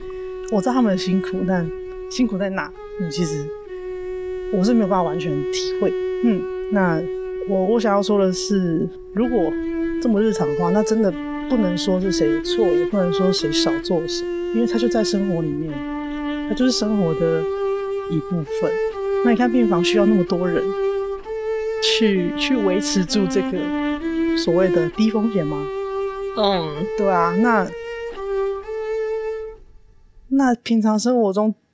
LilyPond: \new Staff \with { instrumentName = "viola" } { \time 4/4 \tempo 4 = 65 fis'2. gis'4 | fis'1~ | fis'2 e'4 a'4 | d'4 e'8 f'8 g'8 e'8 f'4~ |
f'4 d'4 g'2 | a'8 g'8 f'4 g'4 a'4 | d'4 c'8 d'8 e'8 f'8 g'4~ | g'4 a'4 ais'8 g'8 a'4 | }